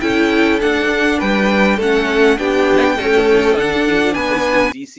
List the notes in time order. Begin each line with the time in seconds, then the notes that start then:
0.00 C#4 E4 A4 G5
0.60 D4 F#5
1.18 G3 B4 G5
1.76 A3 C#4 A4 F#5
2.37 B3 D4 G4 G5
2.95 A3 C#4 A4
3.56 D4 F#5
4.14 B3 B4 G#5